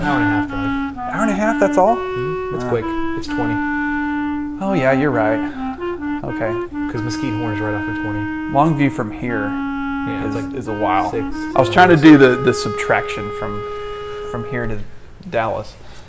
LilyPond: \new Staff \with { instrumentName = "clarinet" } { \time 4/4 \tempo 4 = 130 d'4 cis'4 b8 cis'8 d'4 | fis'2 e'4 d'4~ | d'2 c'4 d'4 | c'8 f'8 d'8 dis'8 f'8 d'8 dis'4~ |
dis'1 | cis'2. dis'4 | cis'8 dis'8 f'8 g'8 gis'2~ | gis'1 | }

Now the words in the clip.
an hour and a half drive. Hour and a half, that's all? It's Uh, quick. It's 20. Oh, yeah, you're right. Okay. Because Mesquite Horn is right off of 20. Longview from here Yeah, is, it's like is a while. six, I was trying to do the, the subtraction from from here to Dallas.